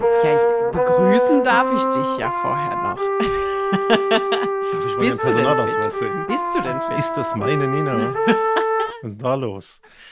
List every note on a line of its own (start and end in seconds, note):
0.00 0.73 A#3
0.75 1.47 B3
1.47 2.21 C4
2.23 2.96 F4
2.96 5.18 G4
5.18 5.92 A4
5.92 6.29 G4
6.29 6.65 F4
6.65 7.39 E4
7.41 8.14 G4
8.14 8.88 A4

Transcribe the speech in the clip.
Ja, ich, begrüßen darf ich dich ja vorher noch. Darf ich mal Ihren Personalausweis sehen? Bist du denn fit? Ist das meine Nina? Was ist da los?